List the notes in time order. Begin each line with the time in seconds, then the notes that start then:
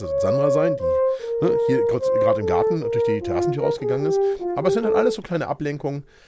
0.00 C#5
0.78 C5
1.20 A#4
1.99 C5
2.39 A4
2.80 A#4
3.20 F4
3.57 A#4
3.80 G#4
3.98 G4
4.39 F4
4.60 G4
4.80 A4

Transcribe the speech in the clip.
Das wird Sandra sein, die ne, hier gerade im Garten durch die Terrassentür rausgegangen ist. Aber es sind dann alles so kleine Ablenkungen,